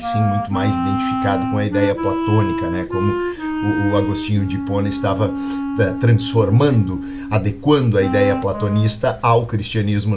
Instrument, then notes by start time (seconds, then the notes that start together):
clarinet
0.00 A#3
0.50 C4
1.68 D4
1.94 E4
2.87 F4
3.36 D#4
4.31 C#4
7.98 C4
8.48 G#3